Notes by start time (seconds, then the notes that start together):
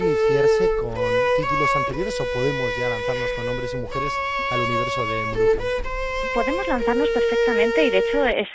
0.00 A4
0.95 B4
1.42 C#5
1.92 B4
3.91 C#5
5.34 A4
5.59 B4
5.83 C5
6.79 A#4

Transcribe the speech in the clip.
iniciarse con títulos anteriores o podemos ya lanzarnos con hombres y mujeres al universo de Murakami? Podemos lanzarnos perfectamente y de hecho es,